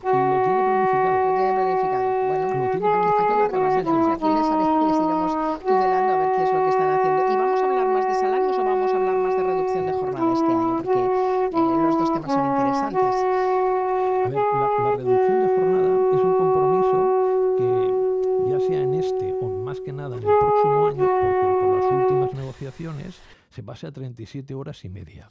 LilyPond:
\new Staff \with { instrumentName = "saxophone" } { \time 4/4 \tempo 4 = 86 fis'1 | gis'4 fis'8 e'8 dis'2 | fis'1~ | fis'2~ fis'8 e'4 fis'8~ |
fis'8 e'4 cis'4 fis'4.~ | fis'8 gis'4 fis'2~ fis'8~ | fis'1~ | fis'4 gis'4 fis'2 | }